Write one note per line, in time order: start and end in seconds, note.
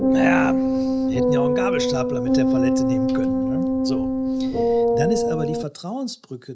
0.00 1.13 C4
1.13 2.25 B3
2.25 4.52 C4
4.54 5.63 A#3